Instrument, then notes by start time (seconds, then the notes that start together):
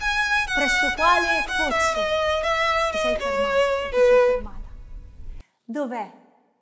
violin
0.00 G#5
0.47 F#5
0.97 G#5
1.48 F#5
1.70 E5
1.94 D#5
2.43 E5
2.92 D#5
3.19 C#5
3.92 B4